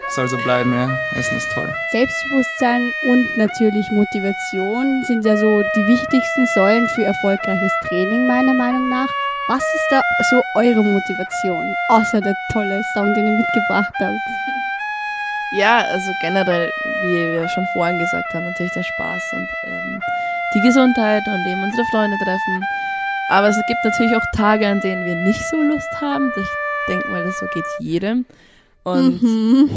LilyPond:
\new Staff \with { instrumentName = "trumpet" } { \time 4/4 \tempo 4 = 69 cis''4 dis''4 e''4 dis''4 | fis''2 dis''4 e''4 | fis''8 e''8 dis''4 cis''4 dis''8 f''8 | fis''4 f''4 fis''4 f''4 |
g''4 gis''4 g''4 dis''4 | f''4 e''2 f''4 | g''4 a''4 g''4 f''4 | e''2 d''2 | }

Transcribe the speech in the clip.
Soll so bleiben, ja. Essen ist toll. Selbstbewusstsein und natürlich Motivation sind ja so die wichtigsten Säulen für erfolgreiches Training, meiner Meinung nach. Was ist da so eure Motivation, außer der tolle Song, den ihr mitgebracht habt? Ja, also generell, wie wir schon vorhin gesagt haben, natürlich der Spaß und ähm, die Gesundheit und eben unsere Freunde treffen. Aber es gibt natürlich auch Tage, an denen wir nicht so Lust haben. Ich denke mal, das so geht jedem. Und mhm.